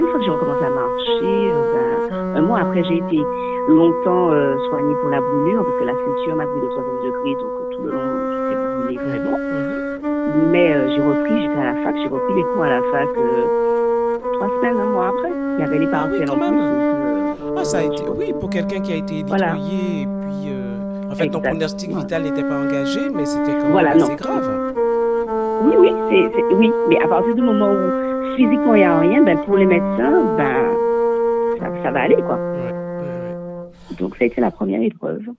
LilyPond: \new Staff \with { instrumentName = "bassoon" } { \time 4/4 \tempo 4 = 57 b4 ais4 fis4 b4~ | b2.~ b8 c'8~ | c'8 cis'4 d'2 b8~ | b8 ais4 b4 cis'4 d'8~ |
d'8 d4 g2~ g8~ | g4 cis'4 d'4 c'8 ais8 | a4 ais4 c'4 d'4 | g8 a8 ais4 f2 | }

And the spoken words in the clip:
Une fois que j'ai recommencé à marcher, euh, ben, un mois après, j'ai été longtemps euh, soignée pour la brûlure, parce que la ceinture m'a brûlé au troisième degré, donc tout le long, j'étais brûlée mmh vraiment. Mmh mais euh, j'ai repris, j'étais à la fac, j'ai repris les cours à la fac trois semaines, un mois après. Il y avait les partiels ah oui, quand même. ah, ça a été, oui, pour quelqu'un qui a été déployé, et puis, en fait, ton pronostic vital n'était pas engagé, mais c'était quand même assez grave. Oui, oui, c'est, oui, mais à partir du moment où physiquement il n'y a rien, ben pour les médecins, ben ça, ça va aller quoi. Ouais, ouais, ouais. Donc ça a été la première épreuve.